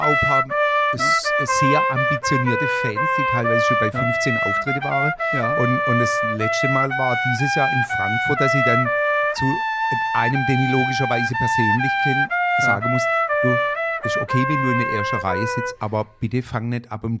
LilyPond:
\new Staff \with { instrumentName = "trumpet" } { \time 4/4 \tempo 4 = 122 e''4 d''4 e''8 d''8 c''4 | d''8 c''8 b'4 c''4 d''4 | e''4. f''16 g''16 f''8 e''8 d''4~ | d''4 e''4 fis''4 g''4 |
fis''4 e''4 d''4 a''4~ | a''4 g''2 a''4 | g''4 f''4 e''4 d''4 | e''8 d''8 c''2 b'4 | }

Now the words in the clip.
auch ein paar s- sehr ambitionierte Fans, die teilweise schon bei 15 Auftritte waren. Ja. Und, und das letzte Mal war dieses Jahr in Frankfurt, dass ich dann zu einem, den ich logischerweise persönlich kenne, sagen muss, du, ist okay, wenn du in der ersten Reihe sitzt, aber bitte fang nicht ab dem